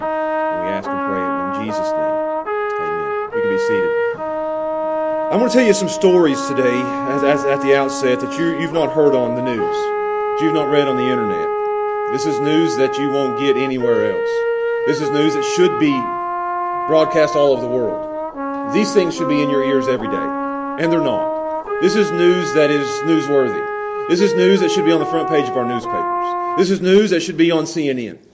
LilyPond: \new Staff \with { instrumentName = "trombone" } { \time 4/4 \tempo 4 = 72 dis'4 cis'4 dis'4 gis'4 | ais'4 dis'2~ dis'8 cis'8~ | cis'2~ cis'8 dis'4 gis'8~ | gis'1~ |
gis'8 ais'4. gis'4 f'4~ | f'4 dis'4 cis'4 c'4 | cis'4 dis'4 gis'2~ | gis'4 ais'8 gis'8 fis'4 f'4 | }